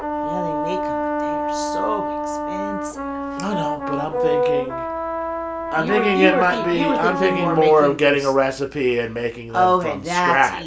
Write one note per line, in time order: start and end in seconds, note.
0.00 2.94 D4
2.94 3.50 C#4
3.50 3.78 D4
3.78 4.07 C#4
4.11 4.68 B3
4.68 5.86 E4
5.88 6.47 F#4
6.47 6.76 E4
6.76 7.05 D4
7.05 7.63 C#4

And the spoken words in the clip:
yeah, they make them, but they are so expensive. I know, but I'm thinking. I'm You thinking you it might think- be. I'm thinking more more of getting a recipe and making them Okay, from that's scratch.